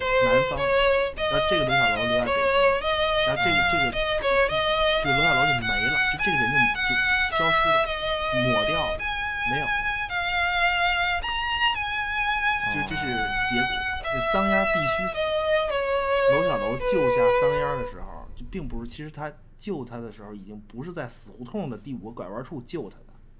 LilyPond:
\new Staff \with { instrumentName = "violin" } { \time 4/4 \tempo 4 = 107 c''4 cis''4 dis''4 f''8 dis''8 | cis''4 dis''4 f''4 dis''8 cis''8 | dis''4 f''4 fis''4 gis''4 | fis''4 e''4 dis''2 |
gis''2 f''2 | ais''4 gis''2 fis''4~ | fis''4 e''2 dis''4 | cis''2 b'2 | }